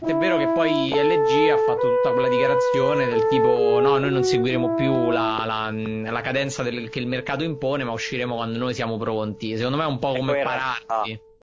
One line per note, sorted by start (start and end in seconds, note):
0.02 0.91 E4
0.91 1.77 A4
1.77 3.11 B4
3.11 3.56 A4
3.56 4.01 G#4
4.03 4.48 F#4
4.48 5.37 E4
5.37 11.41 A4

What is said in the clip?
È vero che poi LG ha fatto tutta quella dichiarazione del tipo no, noi non seguiremo più la, la, la cadenza del, che il mercato impone, ma usciremo quando noi siamo pronti. Secondo me è un po' come pararsi.